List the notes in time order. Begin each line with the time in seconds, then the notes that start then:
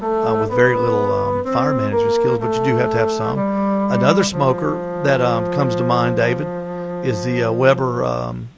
0.00 A3
0.48 B3
1.44 C4
1.91 A#3
2.39 A3
3.34 G3
4.31 F3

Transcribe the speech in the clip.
uh, with very little um, fire management skills, but you do have to have some. Another smoker that um, comes to mind, David, is the uh, Weber um,